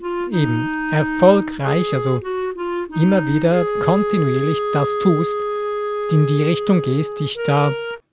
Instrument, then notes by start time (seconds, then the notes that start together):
clarinet
0.00 F4
0.30 D#4
1.61 G#4
2.21 F#4
2.55 F4
2.88 D#4
3.50 G#4
7.34 A#4